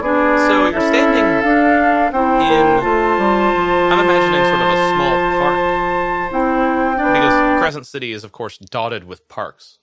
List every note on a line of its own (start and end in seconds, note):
0.00 0.70 B3
0.00 0.73 D4
0.00 0.71 G#4
0.00 0.71 D5
0.71 1.43 C#4
0.71 1.42 E4
0.71 2.11 A4
0.71 1.41 E5
1.41 2.11 D4
1.41 2.13 D4
1.41 2.11 F5
2.11 2.46 C4
2.11 2.80 E4
2.11 6.97 C5
2.11 2.80 G5
2.47 2.82 A#3
2.80 3.18 A3
2.80 6.28 F4
2.80 6.29 A5
3.18 3.52 G3
3.55 6.31 F3
6.30 7.00 C4
6.30 6.95 E4
6.30 7.69 G5
6.95 7.69 B3
6.95 7.65 D4
6.95 7.67 D5